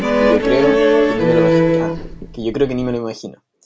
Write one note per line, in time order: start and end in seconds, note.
0.00 0.39 G#3
0.00 0.40 B3
0.00 0.38 B4
0.00 0.40 D5
0.38 1.19 A3
0.38 0.77 C#4
0.38 1.94 A4
0.38 1.18 C#5
0.77 1.16 D4
1.17 1.97 E3
1.17 1.95 E4
1.17 1.96 B4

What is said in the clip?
que yo creo que ni me lo imagino. Ah, que yo creo que ni me lo imagino.